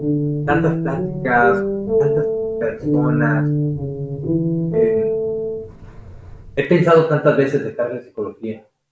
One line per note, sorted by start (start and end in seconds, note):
0.00 0.47 D3
0.48 0.95 E3
0.96 1.40 F#3
1.40 1.86 G3
1.86 2.80 A3
2.83 3.76 D3
3.76 4.23 C#3
4.25 4.71 E3
4.71 5.65 A3